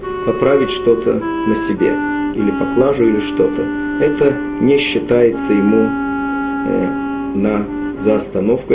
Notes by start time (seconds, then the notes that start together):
0.01 F#4
1.18 E4
1.76 D4
2.35 C#4
2.97 D4
5.28 C#4
7.64 D4
7.93 C#4